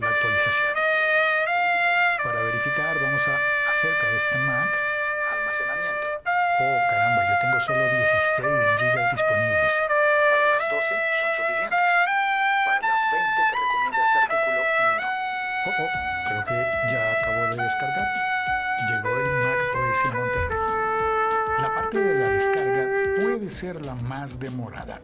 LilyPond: \new Staff \with { instrumentName = "trumpet" } { \time 4/4 \tempo 4 = 82 d''4 dis''4 f''4 d''4~ | d''1~ | d''8 f''2 dis''4 d''8 | dis''16 f''16 dis''4 d''4 e''4. |
f''8 g''4 a''4 b''8 a''8 e''8~ | e''8 fis''2 e''4. | fis''2 b'4 c''8 b'8 | a'2 g'2 | }